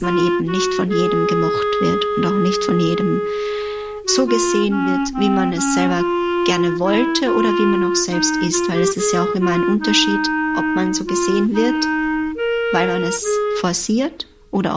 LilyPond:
\new Staff \with { instrumentName = "clarinet" } { \time 4/4 \tempo 4 = 141 f'4 fis'4 gis'2~ | gis'1~ | gis'4. fis'8 f'4 cis'4 | c'4 cis'4 f'2 |
e'4 f'2 dis'4 | f'8 g'8 gis'4 f'4 dis'4~ | dis'2 f'4 dis'4~ | dis'4 ais'2 gis'4 | }